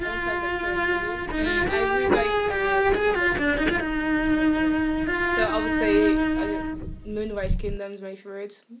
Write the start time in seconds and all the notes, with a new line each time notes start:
0.00 F4
1.31 D#4
1.45 F4
1.68 G4
2.13 G#4
2.50 G4
2.94 G#4
3.15 F4
3.38 D4
3.57 D#4
3.69 F4
3.80 D#4
5.06 F4
5.46 D#4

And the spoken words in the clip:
I don't have like favorite movie. Mm. I really like uh Wes Anderson. It's my favorite. So I would say uh, Moonrise Kingdom is my favorite.